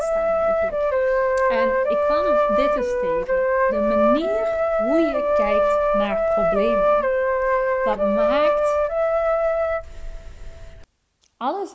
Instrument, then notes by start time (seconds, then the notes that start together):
flute
0.00 E5
0.71 D5
0.91 C5
1.85 D5
2.77 B4
3.27 C5
3.71 D5
4.19 E5
5.13 D5
6.08 E5
6.55 D5
7.01 C5
7.96 D5
8.88 E5